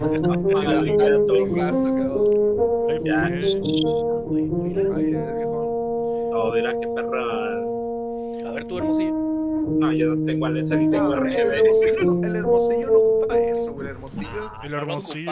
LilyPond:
\new Staff \with { instrumentName = "tuba" } { \time 4/4 \tempo 4 = 140 dis8 f8 g8 dis8 gis4 g8 f8 | c'4 gis4 ais4 dis8 f8 | g8 dis8 ais4 dis8 f8 g8 dis8 | ais1~ |
ais1~ | ais8 dis'2 dis4.~ | dis4 dis'8 d'8 c'8 ais8 a4 | f4 ais4 a4 ais4 | }